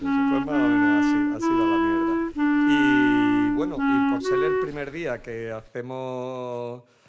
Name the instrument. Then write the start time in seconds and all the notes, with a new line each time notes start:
clarinet
0.00 C#4
0.48 D4
1.38 E4
2.35 D4
3.74 C#4
4.20 F#4